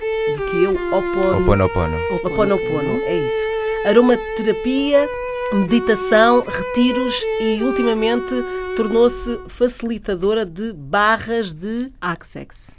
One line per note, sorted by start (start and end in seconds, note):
0.00 0.37 A4
0.37 0.74 G4
0.74 1.50 F4
1.52 2.25 A#4
2.25 4.91 A4
4.92 5.68 B4
5.68 6.43 F#4
6.46 7.19 B4
7.19 7.57 A4
7.57 7.95 G4
7.96 9.48 F#4